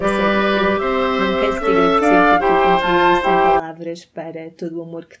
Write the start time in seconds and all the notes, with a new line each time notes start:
0.00 G3 G4 B4 D5
0.78 C4 C5 E5
1.60 C#4 A4 E5
2.00 D4 D5 F5
2.39 E4 G4 C5 G5
2.80 F4 A5
3.22 E4 G4 G5